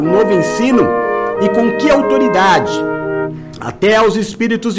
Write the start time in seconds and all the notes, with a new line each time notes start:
0.00 D#4 F#4 D#5
0.06 B3
0.34 G#4
0.68 A#3 F4 A#4 D5
1.02 G#3
1.35 G3 D#4 D#5
2.00 G#3 G#4 C5
2.65 D#3 A#4
3.00 G4